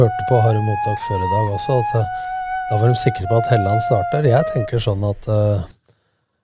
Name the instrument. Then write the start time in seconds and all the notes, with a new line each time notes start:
flute
0.00 F#5
0.48 G#5
0.99 A#5
1.51 G#5
1.97 F#5
3.22 F5
4.21 D#5